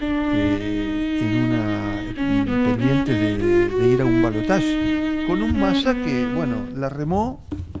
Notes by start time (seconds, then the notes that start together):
0.00 D4
0.59 D#4
2.16 C#4
2.47 B3
2.79 C#4
3.06 D#4
3.40 F4
3.69 F#4
4.02 E4
4.31 D#4
5.54 C#4
5.83 B3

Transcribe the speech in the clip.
eh, en una mm, pendiente de, ir a un balotaje con un masa que bueno la remó